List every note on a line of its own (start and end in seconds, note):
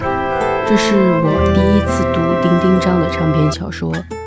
0.00 0.30 C4
0.00 1.23 E4
0.00 0.61 G4
0.00 1.25 C5
0.30 0.61 B3
0.61 1.23 A3
0.61 0.92 A4
0.92 1.54 C5
1.23 1.84 G3
1.23 3.54 G4
1.23 1.86 D5
1.54 1.85 B4
1.84 3.54 C4
1.84 3.54 C5
1.84 3.54 E5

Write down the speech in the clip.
这是我第一次读丁丁章的长篇小说，